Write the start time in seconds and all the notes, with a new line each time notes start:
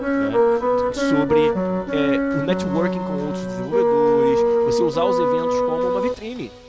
0.00 C#4
0.32 A#3
0.59 B3
0.95 C#4
1.28 A#3
1.53 F#3
1.86 C#4
2.47 F#3
3.70 A#3
4.92 B3